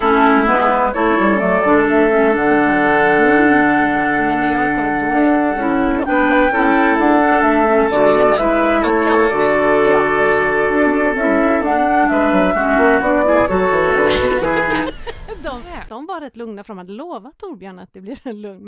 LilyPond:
<<
  \new Staff \with { instrumentName = "flute" } { \time 4/4 \tempo 4 = 129 a'4 b'4 cis''4 d''4 | e''4 fis''2.~ | fis''1~ | fis''4 g''2 fis''4 |
e''4 d''4 e''4 cis''4 | d''1 | e''4 fis''4 e''2 | d''4 cis''4 b'2 | }
  \new Staff \with { instrumentName = "oboe" } { \time 4/4 e'2 a'2~ | a'1~ | a'1~ | a'4 b'4 a'2~ |
a'2 b'4 a'4~ | a'1~ | a'2 b'4 fis'4~ | fis'8 gis'8 a'2 gis'4 | }
  \new Staff \with { instrumentName = "clarinet" } { \time 4/4 cis'4 b4 e'4 a8 d'8~ | d'8 cis'8 d'2.~ | d'1 | e'4 d'4 e'4. d'8~ |
d'8 cis'8 fis'4 e'2 | fis'1 | e'4 d'2 cis'4 | d'8 e'8 fis'2 e'8 dis'8 | }
  \new Staff \with { instrumentName = "bassoon" } { \time 4/4 a4 gis4 a8 g8 fis8 d8 | a4 d2.~ | d2. d'4 | cis'4 b4 cis'4 d'4 |
a4 d4 gis4 a4 | d2. d'4 | cis'4 d'4 gis8 fis8 gis8 ais8 | b4 fis8 e8 d8 b,8 e4 | }
>>